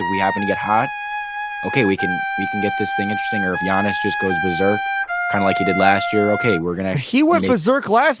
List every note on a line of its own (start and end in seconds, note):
0.00 0.38 A#5
0.38 1.94 G#5
1.97 3.52 G5
3.52 4.28 G#5
4.28 5.06 G5
5.08 6.63 F5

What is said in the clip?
If we happen to get hot, okay, we can we can get this thing interesting. Or if Giannis just goes berserk, kind of like he did last year, okay, we're gonna He went make- berserk last